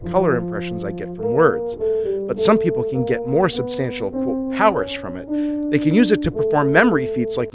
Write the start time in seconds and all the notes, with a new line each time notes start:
0.03 F3
1.18 A#3
1.79 A3
2.04 G3
2.36 A3
2.94 A#3
3.52 B3
4.13 C4
4.71 C#4
5.27 D4
6.33 A3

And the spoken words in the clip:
color impressions I get from words. But some people can get more substantial quote powers from it. They can use it to perform memory feats like